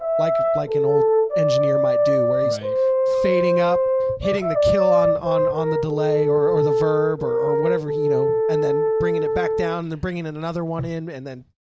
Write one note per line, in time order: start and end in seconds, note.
0.00 0.65 E5
0.67 1.30 A4
1.30 2.60 D5
2.61 4.21 C5
4.21 4.37 D5
4.41 4.55 E5
4.55 5.20 D5
5.22 5.54 C5
5.54 5.87 A#4
5.89 7.17 A4
7.17 7.83 A#4
7.86 9.81 A4